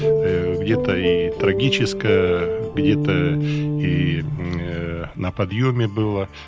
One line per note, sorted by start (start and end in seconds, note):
0.00 0.69 A3
0.70 1.02 B3
1.02 1.36 A3
1.38 2.04 G3
2.04 2.73 A3
2.75 4.13 D3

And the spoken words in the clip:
э, где-то и трагическая, где-то и э, на подъеме было.